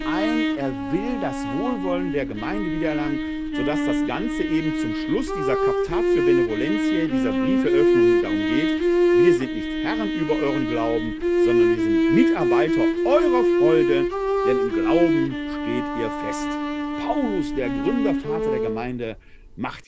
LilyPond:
\new Staff \with { instrumentName = "viola" } { \time 4/4 \tempo 4 = 102 dis'4 cis'2. | dis'2 d'4 dis'4~ | dis'4 g'4 f'4 dis'4 | c'4 f'4 dis'4 f'4 |
dis'2. f'4 | e'4 f'8 e'8 f'2 | g'4 e'4 d'2~ | d'2 cis'4 a4 | }